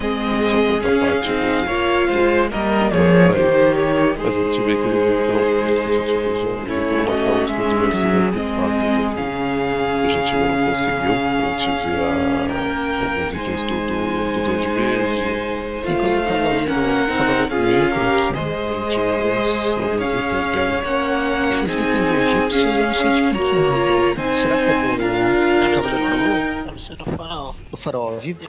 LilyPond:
<<
  \new Staff \with { instrumentName = "violin" } { \time 4/4 \tempo 4 = 72 dis''4 f''2 dis''8 cis''8 | c''8 cis''8 c''2. | cis''8 dis''8 e''4 dis''4 f''4~ | f''2. g''4 |
gis''2. f''4 | fis''4 f''4 dis''2 | f''4 fis''4 gis''4 f''4 | ais''4 gis''4 f''4 g''4 | }
  \new Staff \with { instrumentName = "violin" } { \time 4/4 gis'2 cis''8 c''8 ais'8 gis'8 | g'4 gis'2. | e'8 fis'8 gis'2.~ | gis'2. ais'4 |
c''1 | ais'4 gis'8 ais'8 c''2 | cis''2 gis'2 | cis''4 c''4 ais'2 | }
  \new Staff \with { instrumentName = "viola" } { \time 4/4 c'4 cis'8 dis'8 f'4 ais4 | dis'1 | cis'2 c'4 cis'4~ | cis'1 |
dis'2. f'8 dis'8 | cis'8 dis'8 f'8 g'8 gis'2~ | gis'4 cis'4 dis'4 cis'4 | fis'8 f'8 dis'4 f'4 dis'4 | }
  \new Staff \with { instrumentName = "cello" } { \time 4/4 gis4 cis'8 c'8 ais8 gis8 g8 f8 | dis4 gis2. | a4 gis8 fis8 gis4 cis4~ | cis2 cis'4 ais4 |
gis2. a4 | ais8 c'8 cis'4 gis2 | cis'4 ais4 c'4 cis'4 | ais4 c'4 d'4 dis'4 | }
>>